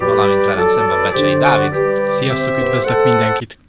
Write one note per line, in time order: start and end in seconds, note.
0.00 0.56 G3
0.00 0.57 G4
0.00 0.55 B4
0.00 2.29 D5
0.55 1.13 F#3
0.55 0.83 A4
0.55 1.12 A4
0.88 1.12 B4
1.12 1.72 D3
1.12 1.40 G4
1.12 1.69 C5
1.45 1.72 F#4
1.71 2.28 G3
1.71 2.86 G4
1.71 2.28 B4
2.28 2.57 C4
2.28 3.40 C5
2.28 2.84 E5
2.59 2.83 B3
2.83 3.40 A3
2.83 3.40 A4
2.83 3.40 F#5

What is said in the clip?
Valamint velem szemben Becsei Dávid. Sziasztok, üdvözlök mindenkit!